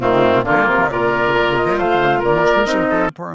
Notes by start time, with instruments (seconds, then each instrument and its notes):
0.00 bassoon D#3, clarinet A3, oboe C4, flute F4
0.43 bassoon D3, clarinet A#3, oboe F4, flute A#4
0.66 bassoon C3
0.90 bassoon A#2, clarinet F4, oboe A#4, flute D5
1.32 bassoon A#3
1.56 flute D#5
1.77 bassoon A3, oboe C5, flute F5
2.18 bassoon A#3, oboe A#4, flute D5
2.64 bassoon C4, clarinet D#4, flute D#5
2.89 oboe A4